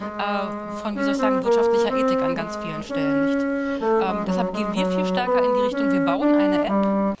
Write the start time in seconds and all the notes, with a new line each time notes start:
0.00 G#3
0.95 C#4
1.18 C4
1.44 A#3
1.89 C4
2.35 G#3
2.89 C#4
3.80 A3
4.06 G#3
4.26 F#3
4.52 G#3
4.74 F#3
5.23 B3
5.70 C#4
6.19 D4
6.67 G3